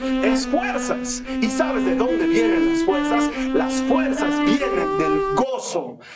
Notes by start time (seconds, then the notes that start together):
0.00 C4
0.41 B3
1.25 C4
2.08 E4
2.89 D4
3.33 C4
4.17 D4
4.60 G4